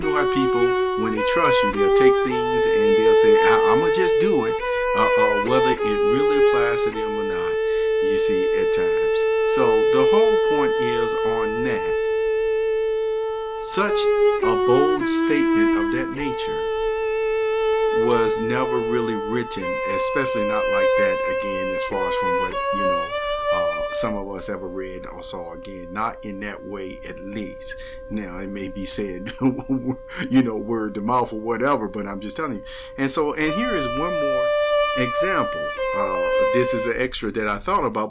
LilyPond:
\new Staff \with { instrumentName = "violin" } { \time 4/4 \tempo 4 = 52 fis'4 b'8 g'8 a'2 | b'8. a'16 gis'4 a'2~ | a'1 | gis'8 fis'8 e'4 a'2~ |
a'4 c''2 b'8 cis''8 | d''4 c''2.~ | c''1~ | c''4 d''2 c''4 | }